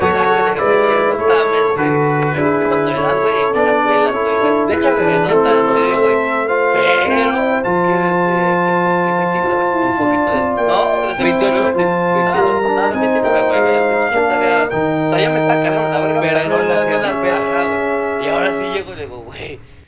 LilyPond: <<
  \new Staff \with { instrumentName = "trumpet" } { \time 4/4 \tempo 4 = 102 cis''4 d''4 cis''4 b'4~ | b'4 cis''4 d''4 cis''4 | b'4 a'4 e''4 f''4 | g''4 a''2.~ |
a''2 g''2 | a''4 ais''4 gis''8 g''8 f''4~ | f''4 g''2. | gis''4 e''2. | }
  \new Staff \with { instrumentName = "horn" } { \time 4/4 a'4 b'4 a'2 | gis'4 a'4. gis'8 a'4 | gis'4 e'4 a'4 c''4 | ais'8 c''2.~ c''8~ |
c''4 d''2 c''4~ | c''4 ais'4 c''2 | ais'1 | c''4 gis'2. | }
  \new Staff \with { instrumentName = "trombone" } { \time 4/4 fis'4 e'2 fis'4 | e'2 d'4 e'4~ | e'8 d'8 c'2 f'4~ | f'8 e'8 f'2.~ |
f'2. e'4 | f'4. d'8 dis'2 | d'4 dis'2.~ | dis'4 cis'2. | }
  \new Staff \with { instrumentName = "tuba" } { \time 4/4 fis4 gis4 a4 d4 | d'4 cis'4 b4 cis'8 d'8 | e'8 e8 a2. | c'4 f2. |
f'8 e'8 d'8 c'8 ais4 c'4 | f4 g4 c'8 ais8 gis4 | ais4 dis2. | gis4 cis'2. | }
>>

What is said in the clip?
güey, sí, A ver, de ¿qué huevos, decía no Wes Kazan? mames, güey. Le digo, tengo tu edad, güey, y me la pelas, güey. Deja de decir tus sí, mamadas. güey. Pero, que desde que cumplí 29, un Ujú. poquito después. No, desde 28, que cumplí 20 28. No, no, a los 29, güey. Ya los 28 todavía. O sea, ya me estaba cargando la verga, Pero pero, no la pedo, Ajá, güey. Y ahora sí llego y le digo, güey,